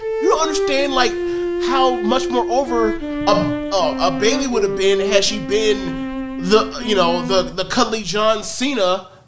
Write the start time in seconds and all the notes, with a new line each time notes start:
0.00 A4
0.40 G4
0.76 F4
2.66 E4
3.00 D4
3.79 C4
4.52 G3
5.27 C4
6.77 B3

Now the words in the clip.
you don't understand like how much more over a, a, a Bayley would have been had she been the you know the the cuddly john cena